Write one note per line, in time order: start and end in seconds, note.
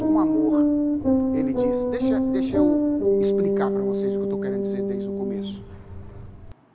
0.00 0.50 D#4
0.50 1.00 D4
1.04 1.54 C4
1.54 2.00 B3
2.00 2.50 C4
2.53 2.99 D4
2.99 5.49 G3